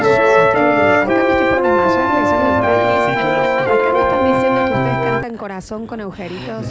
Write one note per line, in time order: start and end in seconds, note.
0.00 0.53 A3
0.00 1.04 A4
0.00 0.54 C#5
0.00 0.54 E5
0.53 1.06 D4
0.53 1.05 D5
0.53 1.06 F5
1.05 1.55 E4
1.05 1.58 G4
1.05 2.09 C5
1.05 1.61 G5
1.55 1.81 F4
1.55 3.14 F4
1.63 2.62 A5
1.82 2.08 E4
2.09 2.35 D4
2.09 3.17 D5
2.38 2.63 C4
2.62 3.67 A#3
2.62 3.66 G5
3.14 3.66 E4
3.14 4.97 C5
3.66 3.92 A3
3.66 4.70 F4
3.66 3.92 F5
3.92 4.18 A#3
3.92 5.23 G5
4.20 4.72 C4
4.70 5.23 C3
4.70 5.22 E4
4.97 5.23 A#4